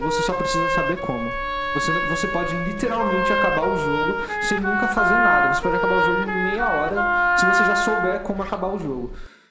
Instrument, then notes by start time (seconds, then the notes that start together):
oboe
0.00 A#4
0.30 C5
0.95 C#5
2.99 C5
3.61 A#4
4.28 G#4
4.62 F#4
4.95 F4
5.62 A#4
6.26 G#4
6.57 F#4
6.94 F4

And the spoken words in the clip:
Você só precisa saber como. Você, você pode literalmente acabar o jogo sem nunca fazer nada. Você pode acabar o jogo em meia hora se você já souber como acabar o jogo.